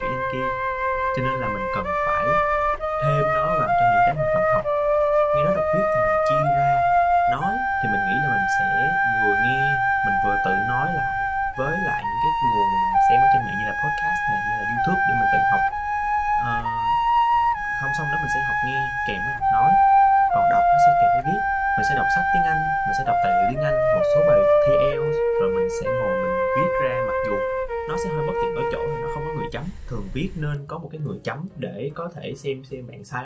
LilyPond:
\new Staff \with { instrumentName = "flute" } { \time 4/4 \tempo 4 = 65 c''2 d''4 dis''4 | f''8 dis''8 d''4 dis''4 f''4 | g''1~ | g''8 gis''8 ais''4 g''8 gis''4. |
g''4 gis''4 ais''4 gis''4~ | gis''4 g''4 f''4 g''4~ | g''4 f''8 dis''8 d''4 ais'4 | c''2 ais'2 | }